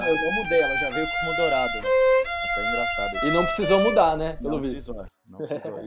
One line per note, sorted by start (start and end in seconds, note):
0.00 0.45 G#5
0.45 0.90 G5
0.91 1.81 F5
1.83 2.24 C5
2.24 3.14 F5
3.14 3.59 E5
3.61 4.06 D5